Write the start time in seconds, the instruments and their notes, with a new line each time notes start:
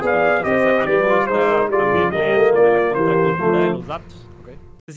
0.00 tuba B3, trombone G#4, horn D5, trumpet F5
0.42 tuba C4, trombone G4, horn C5, trumpet D#5
0.85 tuba G3, horn B4, trumpet D5
1.09 trombone F4
1.26 tuba G#3, trombone D#4, horn C5, trumpet C5
1.48 horn A#4
1.68 tuba G3, trombone F4, horn G#4, trumpet D5
1.93 tuba F3
2.11 tuba G3, trombone A#3, horn G4, trumpet D#5
2.35 tuba A3
2.53 tuba A#3, horn F4, trumpet D5
2.94 tuba E3, horn G4, trumpet C5
3.37 tuba F3, trombone A3, horn F4